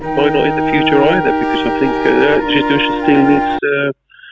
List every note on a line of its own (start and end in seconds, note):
0.00 1.20 D#3
0.00 1.21 D#4
0.00 3.59 A#4
0.00 1.82 G5
1.21 2.42 D#4
1.21 2.39 G4
1.82 2.38 G#5
2.38 3.59 D4
2.38 3.59 F4
2.38 2.98 A#5
3.01 3.59 G5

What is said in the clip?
Why not in the future either? Because I think uh, that institution still needs uh,